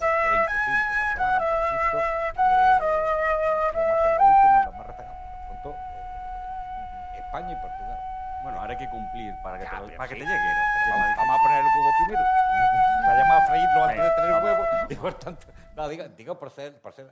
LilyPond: \new Staff \with { instrumentName = "flute" } { \time 4/4 \tempo 4 = 129 e''4 gis''4. fis''8 e''4~ | e''4 fis''4 dis''2 | e''4 g''4 fis''2~ | fis''1~ |
fis''1~ | fis''2 gis''2 | a''2 fis''2 | g''4 fis''4 e''2 | }